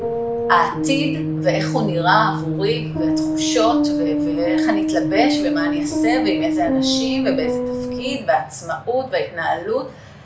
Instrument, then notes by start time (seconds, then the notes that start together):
tuba
0.00 A#3
0.71 D#3
2.95 D#4
3.68 D4
4.41 D#4
5.15 D4
5.90 D#4
6.66 C4
7.42 B3